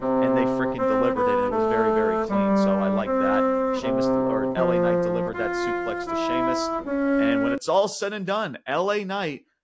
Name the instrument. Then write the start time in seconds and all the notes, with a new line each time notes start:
bassoon
0.00 C3
0.77 C4
1.15 B3
1.50 A3
2.28 G3
3.04 C4
3.80 C3
4.55 F3
5.33 F4
6.06 E4
6.85 C#4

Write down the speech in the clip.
and they freaking delivered it, and it was very, very clean. So I like that. Sheamus or LA Knight delivered that suplex to Sheamus. And when it's all said and done, LA Knight